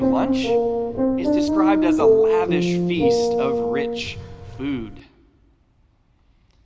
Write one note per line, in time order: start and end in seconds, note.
0.00 0.43 C4
0.43 0.93 A#3
0.97 1.22 C4
1.24 1.47 D4
1.47 1.97 D#4
1.98 2.47 A3
2.47 2.97 F3
3.00 4.00 A#3